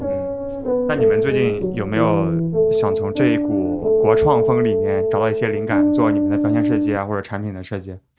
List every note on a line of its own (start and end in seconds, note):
0.00 0.63 C#4
0.65 0.96 B3
0.97 1.26 A3
1.26 1.58 G#3
1.60 1.92 F#3
1.92 2.52 E3
2.52 3.15 A3
3.15 3.78 D4
3.82 5.69 A3
5.69 6.95 D4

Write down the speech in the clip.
嗯，那你们最近有没有想从这一股国创风里面找到一些灵感，做你们的标签设计啊，或者产品的设计？